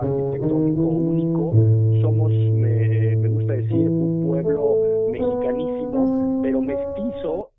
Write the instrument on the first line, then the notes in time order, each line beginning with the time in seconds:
tuba
0.01 C#3
0.41 D#3
0.75 E3
1.52 A2
3.70 E3
4.43 A3
5.18 B3
5.92 C4
6.66 C#4